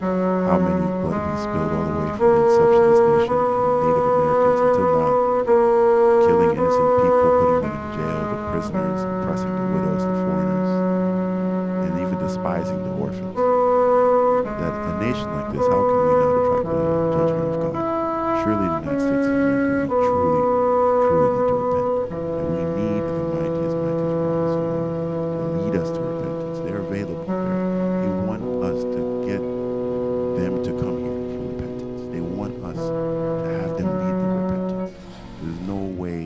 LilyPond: \new Staff \with { instrumentName = "bassoon" } { \time 4/4 \tempo 4 = 55 fis4 gis4 ais4 b4~ | b4 ais4 b4 gis4 | fis1~ | fis16 b4 gis4 b4 e8.~ |
e16 e'4 cis'4 b4.~ b16~ | b16 e2.~ e8.~ | e4 fis4 b,2~ | b,2 e4 fis4 | }